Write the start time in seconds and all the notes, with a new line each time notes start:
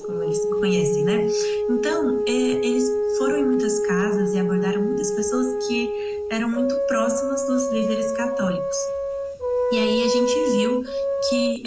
0.00 G#4
6.52 C#5
9.39 B4
10.84 C#5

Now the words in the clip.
como eles conhecem, né? Então, é, eles foram em muitas casas e abordaram muitas pessoas que eram muito próximas dos líderes católicos. E aí a gente viu que